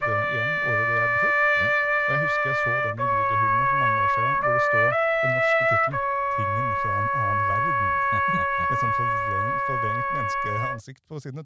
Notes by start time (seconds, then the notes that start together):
0.00 D5
2.98 C#5
4.42 D5
4.91 E5
5.92 C#5